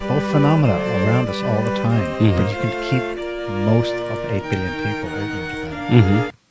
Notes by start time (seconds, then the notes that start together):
0.00 G3 G4 B4 D5
0.63 F#3 A4 C5
1.25 G3 G4 B4
1.89 C4 C5 D#5
2.21 A#3
2.51 A3 F4 F5
3.16 A#3 A#4 D5
3.82 A#2
4.41 D#3 D#4 G5
5.05 F#5
5.68 A#3 D4 F5
5.99 G#4